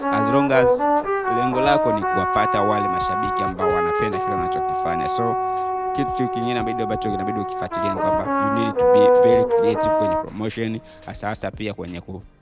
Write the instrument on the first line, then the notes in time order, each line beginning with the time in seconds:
trombone
0.00 C#4
0.52 B3
0.78 D4
1.04 G4
1.25 F#4
1.54 D#4
2.01 F#4
3.60 G#4
4.11 F#4
7.70 E4
7.97 D#4
8.23 C#4
8.74 B3
9.48 A#3
9.74 D#4